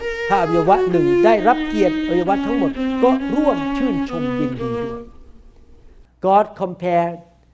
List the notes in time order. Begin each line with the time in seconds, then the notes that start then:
0.00 A#4
0.44 G#4
0.67 F#4
0.91 F4
1.36 D#4
2.26 C#4
2.75 C4
3.19 C#4
4.08 B3
4.58 A#3